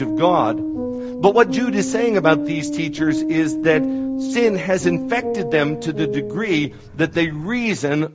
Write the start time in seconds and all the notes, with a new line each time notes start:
0.00 D#4
0.75 B3
1.47 C4
2.20 D4
2.97 D#4
3.70 C4
4.43 C#4
4.82 C4
5.21 A#3
5.92 G#3